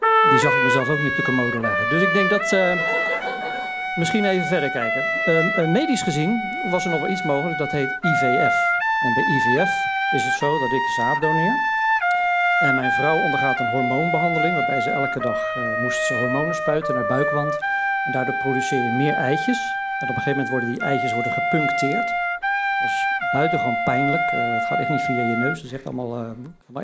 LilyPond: \new Staff \with { instrumentName = "trumpet" } { \time 4/4 \tempo 4 = 75 a'8 b'8 cis''4 d''4 e''4 | fis''2 e''4 fis''4~ | fis''2 f''4 a''4 | g''4 ais''4 a''4 f''4 |
g''4 f''2 dis''4~ | dis''4 d''4 g''2~ | g''2 f''2 | g''4 f''2. | }